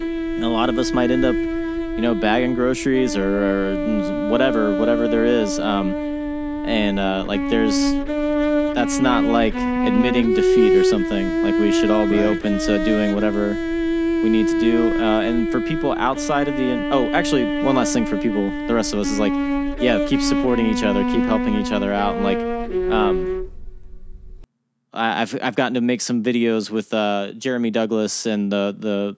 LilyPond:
\new Staff \with { instrumentName = "viola" } { \time 4/4 \tempo 4 = 82 e'1 | d'1~ | d'2 cis'4 d'4 | cis'4 b4 fis'4 e'4~ |
e'4 dis'4 e'2~ | e'2 d'2~ | d'2 cis'4 d'8 cis'8 | b2 ais4 fis4 | }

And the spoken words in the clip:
And a lot of us might end up, you know, bagging groceries or, or whatever, whatever there is. Um, and uh, like there's that's not like admitting defeat or something. Like we should all be Right. open to doing whatever we need to do. Uh, and for people outside of the oh, actually, one last thing for people, the rest of us is like, yeah, keep supporting each other, keep helping each other out, and like, um, I, I've I've gotten to make some videos with uh, Jeremy Douglas and the the